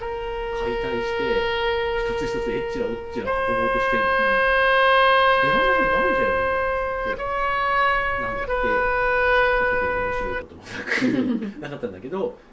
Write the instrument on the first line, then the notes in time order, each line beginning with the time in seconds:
oboe
0.00 A#4
3.25 C5
7.17 C#5
8.47 B4